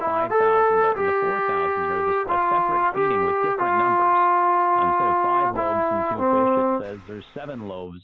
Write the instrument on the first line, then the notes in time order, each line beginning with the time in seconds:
trombone
0.00 E4
0.30 A4
0.95 G4
2.28 F4
2.93 G4
3.58 F4
5.56 E4
6.17 C4